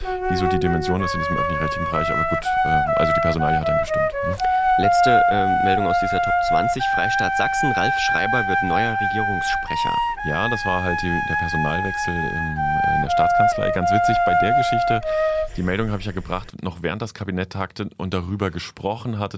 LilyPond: \new Staff \with { instrumentName = "flute" } { \time 4/4 \tempo 4 = 124 fis'2 cis''2 | e''4 fis''4 e''4 fis''8 e''8 | dis''8 cis''8 fis''4 f''4 fis''4 | f''2 g''2~ |
g''1 | ais''4 gis''2.~ | gis''2 g''4 f''4 | dis''8 f''2~ f''8 dis''4 | }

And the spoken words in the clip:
wie so die Dimension ist in diesem öffentlich-rechtlichen Bereich. Aber gut, äh, also die Personalie hat dann gestimmt. Ne? Letzte ähm, Meldung aus dieser Top 20. Freistaat Sachsen. Ralf Schreiber wird neuer Regierungssprecher. Ja, das war halt die, der Personalwechsel im, äh, in der Staatskanzlei. Ganz witzig bei der Geschichte. Die Meldung habe ich ja gebracht, noch während das Kabinett tagte und darüber gesprochen hatte,